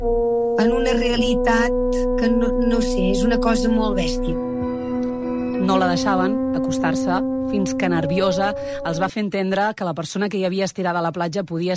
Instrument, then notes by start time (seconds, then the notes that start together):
tuba
0.00 A#3
1.16 B3
5.68 C4
7.95 C#4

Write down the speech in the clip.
en una realitat que no, no sé, és una cosa molt bèstia. No la deixaven acostar-se fins que nerviosa els va fer entendre que la persona que hi havia estirada a la platja podia